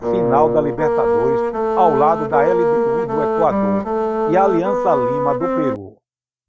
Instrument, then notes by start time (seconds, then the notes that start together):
bassoon
0.01 A#2
0.77 A#3
1.52 A3
2.31 A#3
3.07 A3
3.49 G3
3.84 A3
4.62 B3
5.39 C4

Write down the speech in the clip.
final da Libertadores, ao lado da LDU do Equador e a Aliança Lima do Peru.